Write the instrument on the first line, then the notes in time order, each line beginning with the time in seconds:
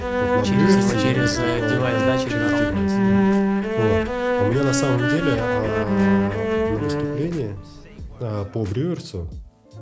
cello
0.00 B3
0.44 G3
0.93 C4
1.15 D4
1.34 E4
1.59 D4
1.81 C4
2.28 D4
2.72 G3
3.62 A3
4.06 B3
4.54 C#4
4.99 D4
5.19 C#4
5.38 B3
5.66 A3
5.86 G3
6.32 A3
6.77 D3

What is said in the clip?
Вот на через Брюерсе я через э, выступал, девайс, да, через, через девайс, да. Мгм. Вот. У меня на самом деле а, на выступлении а, по Брюерсу